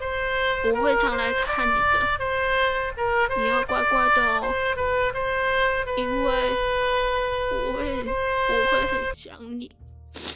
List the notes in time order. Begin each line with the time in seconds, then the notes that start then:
0.00 C5
0.74 A#4
1.11 C5
1.46 D5
2.19 C5
2.97 A#4
3.29 C5
3.68 D5
4.42 C5
4.76 B4
5.14 C5
5.86 B4
8.06 C5